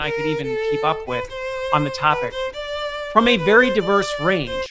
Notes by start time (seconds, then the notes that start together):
0.02 A#4
0.43 A4
1.06 B4
1.29 C5
2.09 B4
2.31 C5
2.53 D5
3.19 C5
3.37 B4
3.58 C5
3.80 D5
4.46 C5